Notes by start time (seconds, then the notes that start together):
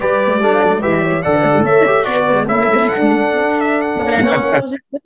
0.00 G3 G4 B4 D5
0.41 D4 A4
0.62 F#3
0.80 E3 G4 B4 E5
1.03 C#5
1.22 D3 A4 D5 F#5
1.64 A3 C#5 E5
1.86 G4
2.04 B3 F#4 B4 D5
2.46 C#4 E4 A4 E5
2.88 F#5
2.95 D4
3.60 E5
3.81 F#5
4.01 C#4
4.21 B3 C#4 C#5
4.42 A#3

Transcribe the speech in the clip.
comme Adrien avec euh, le bug de la connexion, par la lenteur.